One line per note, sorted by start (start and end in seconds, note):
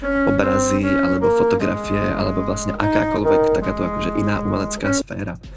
0.01 0.41 C#4
0.41 0.81 C4
0.81 1.21 C#4
1.21 1.59 A#3
1.59 2.79 G#3
2.80 3.20 D#4
3.23 3.60 D#3
3.60 4.80 G#3
4.81 5.01 C#4